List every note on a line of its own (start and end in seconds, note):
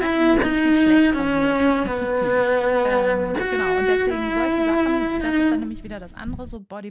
0.00 0.37 E4
0.42 1.13 D#4
1.13 1.86 C#4
1.86 3.34 B3
3.39 4.09 F#4
4.09 5.20 E4
5.20 5.57 D#4